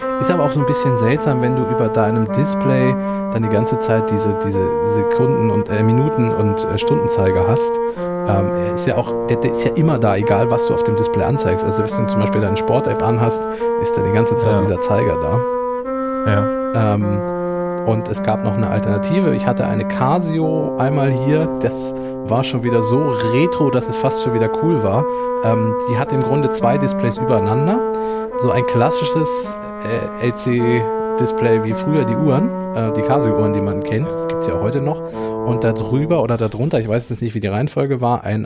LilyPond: \new Staff \with { instrumentName = "bassoon" } { \time 4/4 \tempo 4 = 53 c'8 b8 a4 g4 a4 | ais4 a4 ais4 f4 | ais,4 ais4 a8 g8 a4 | ais4 b4 c'4 f4 |
g2 c2 | b4 a4 b4 a8 g8 | a4 b4 gis4 a4 | fis4 d4 e4 a,4 | }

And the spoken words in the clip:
Ist aber auch so ein bisschen seltsam, wenn du über deinem Display dann die ganze Zeit diese, diese Sekunden und äh, Minuten und äh, Stundenzeiger hast. Ähm, er ist ja auch, der, der ist ja immer da, egal was du auf dem Display anzeigst. Also wenn du zum Beispiel deine Sport-App anhast, ist dann die ganze Zeit ja. dieser Zeiger da. Ja. Ähm, und es gab noch eine Alternative. Ich hatte eine Casio einmal hier. Das war schon wieder so retro, dass es fast schon wieder cool war. Ähm, die hat im Grunde zwei Displays übereinander. So ein klassisches äh, LC-Display wie früher die Uhren, äh, die Casio-Uhren, die man kennt. Ja. Gibt's ja auch heute noch. Und da drüber oder da drunter, ich weiß jetzt nicht, wie die Reihenfolge war, ein,